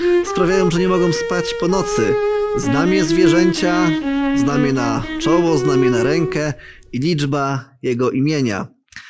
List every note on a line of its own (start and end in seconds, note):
0.00 0.24 F4
0.25 0.49 G4
0.49 0.73 G#4
0.76 1.69 A#4
1.69 2.63 G#4
2.63 2.85 C#4
2.85 3.07 D#4
3.07 3.54 E4
3.57 4.01 D#4
4.01 4.48 C#4
4.49 4.73 B3
4.75 4.99 C#4
5.03 5.21 D#4
5.21 5.45 E4
5.47 6.41 F#4